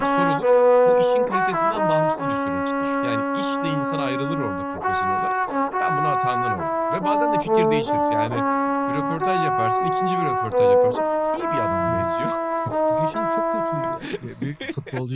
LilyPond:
\new Staff \with { instrumentName = "trombone" } { \time 4/4 \tempo 4 = 137 cis'4 b2 fis'8 e'8 | dis'4 cis'2.~ | cis'2. fis'4~ | fis'8 cis'8 fis'2 e'4 |
d'4 a4 d'4 cis'4~ | cis'4 fis'2. | b4 dis'4 e'2~ | e'4 dis'4 e'2 | }